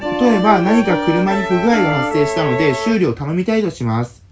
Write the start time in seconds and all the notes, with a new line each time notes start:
0.00 D4 F4 D5 A5
0.40 E4 G4 G5
0.63 A4 C#5
0.83 D4 A#4 D5
1.26 C#4 A4 E5 A5
1.50 G5
1.70 D4 D5 F5
2.10 A3 C#5 E5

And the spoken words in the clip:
例えば何か車に不具合が発生したので修理を頼みたいとします。